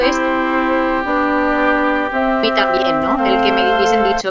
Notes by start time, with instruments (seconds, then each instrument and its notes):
0.00 bassoon C4, clarinet E4, oboe G4, flute C5
1.04 bassoon B3, clarinet D4, flute D5
2.12 bassoon C4, clarinet C4, flute E5
3.16 bassoon A3, oboe C5, flute F5
3.68 clarinet A4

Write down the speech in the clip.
es mí también, ¿no? El que me hubiesen dicho,